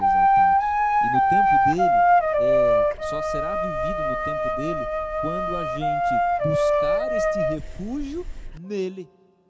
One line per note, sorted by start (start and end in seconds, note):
0.00 0.58 G5
0.58 1.14 G#5
1.14 1.74 G5
1.77 2.20 F5
2.20 2.33 D#5
2.33 2.92 D5
2.97 5.79 D#5
5.79 6.39 F5
6.39 6.98 D5
6.98 7.57 D#5